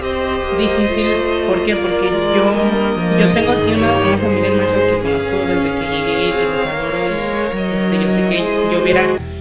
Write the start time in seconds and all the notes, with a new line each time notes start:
0.00 C4 G4 C5 D#5
0.43 A#3
0.86 A3 F4
1.69 A#3 A#4 D5
2.11 G#3
2.52 G3 A#3 D#5
2.95 F3
3.34 D#3 D#4 G#4
3.74 G4 C#5
4.17 G#3 G#4 C5
5.01 C#4 F5
5.83 G#4 C#5
6.28 C4
6.70 A#3 A#4
7.09 G#3
7.52 F#3 D#5
8.34 G#3 G#4 C5
8.77 F#4